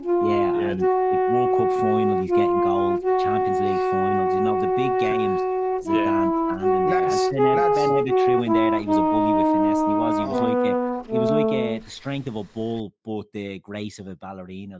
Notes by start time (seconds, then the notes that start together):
0.00 F4
0.74 F#4
2.24 F4
2.99 F#4
5.82 E4
6.57 F#4
7.33 G#4
8.04 F#4
8.43 E4
8.83 D#4
10.27 B3
11.05 A3